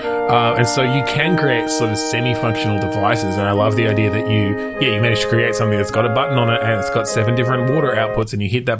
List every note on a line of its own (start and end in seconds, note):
0.00 1.18 A#3
0.00 1.19 D4
0.00 3.53 A#4
0.00 1.18 F5
1.18 4.72 D#4
1.18 3.57 D#4
1.18 3.53 G5
3.53 4.73 C4
3.53 4.71 G#4
3.53 5.90 D#5
4.73 5.89 G#3
4.73 7.68 G#4
4.73 5.91 C5
5.89 7.07 C#4
5.89 7.08 C#5
5.89 7.06 F5
7.06 8.23 G#3
7.06 8.23 C5
7.06 8.23 D#5
7.68 8.23 F#4